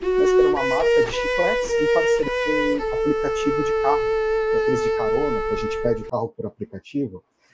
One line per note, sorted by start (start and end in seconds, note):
0.02 0.56 F#4
0.56 0.81 B4
0.81 1.08 A#4
1.12 1.67 B4
1.68 2.22 A#4
2.22 2.78 B4
2.78 6.10 A4